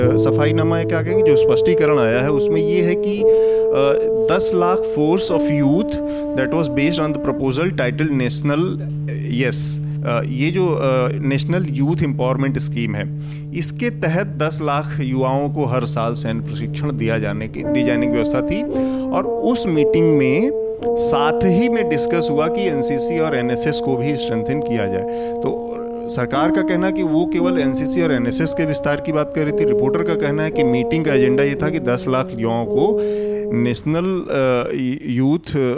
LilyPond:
\new Staff \with { instrumentName = "tuba" } { \time 4/4 \tempo 4 = 57 a,4 a4 gis4 a4~ | a4 d'2 d4~ | d1~ | d1~ |
d8. d'4 c'8 ais8 a4 ais16~ | ais1~ | ais4 dis'4 c'4 cis'4 | gis4 ais8 gis8 fis4 gis4 | }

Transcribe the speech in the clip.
सफ़ाई नामा है, क्या कहेंगे, जो स्पष्टीकरण आया है, उसमें ये है कि दस lakh force of youth that was based on the proposal title national, yes ये जो नेशनल यूथ एम्पावरमेंट स्कीम है, इसके तहत 10 लाख युवाओं को हर साल सैन्य प्रशिक्षण दिया जाने की, दी जाने की व्यवस्था थी। और उस मीटिंग में साथ ही में डिस्कस हुआ कि एनसीसी और एनएसएस को भी स्ट्रेंथन किया जाए। तो सरकार का कहना कि वो केवल एनसीसी और एनएसएस के विस्तार की बात कर रही थी। रिपोर्टर का कहना है कि मीटिंग का एजेंडा ये था कि 10 लाख युवाओं को नेशनल यूथ